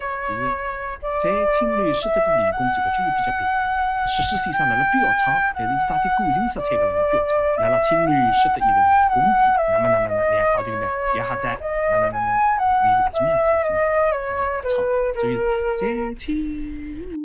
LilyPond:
\new Staff \with { instrumentName = "flute" } { \time 4/4 \tempo 4 = 119 cis''2 d''2 | e''4 fis''2.~ | fis''4 g''2 fis''4~ | fis''4 d''2 e''4 |
fis''4 g''4 fis''4 e''4 | dis''4 cis''2 dis''4 | gis''4 fis''4 e''4 dis''4 | cis''4 b'4 ais'2 | }